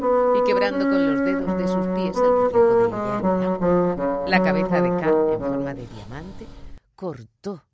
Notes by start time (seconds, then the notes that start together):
0.00 B3
0.69 C#4
1.45 F#3
2.13 B3
2.52 A#3
2.90 G#3
3.21 F#3
3.59 F3
3.95 C#3
4.32 F#3
4.69 F3
5.02 D#3
5.38 C#3